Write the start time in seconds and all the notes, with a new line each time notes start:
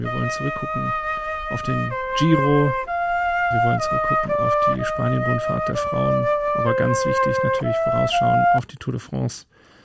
0.03 D#5
1.90 C5
2.86 F5
3.78 D#5
4.28 D5
4.77 D#5
5.73 D5
6.65 C5
7.62 E5
8.11 F5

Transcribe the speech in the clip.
Wir wollen zurückgucken auf den Giro. Wir wollen zurückgucken auf die Spanien-Rundfahrt der Frauen. Aber ganz wichtig natürlich vorausschauen auf die Tour de France